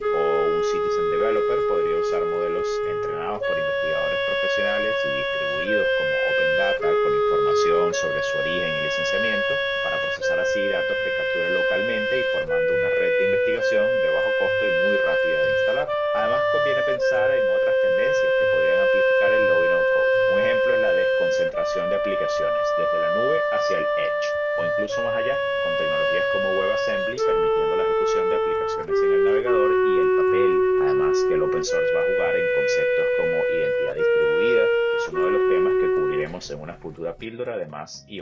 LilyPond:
\new Staff \with { instrumentName = "clarinet" } { \time 4/4 \tempo 4 = 53 gis'2. cis''4~ | cis''4 c''4 gis'4 cis''4~ | cis''4 c''2 b'4 | c''2 d''4 c''4~ |
c''2. d''4~ | d''2 cis''2 | a'4. g'8 fis'2 | b'2 ais'4 fis'4 | }